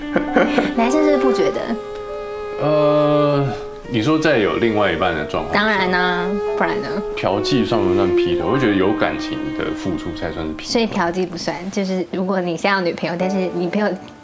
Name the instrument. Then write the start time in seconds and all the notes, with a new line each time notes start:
viola
0.00 D4
0.75 G4
1.52 G#4
3.84 A#4
5.36 G#4
7.30 F#4
7.67 F4
8.43 D#4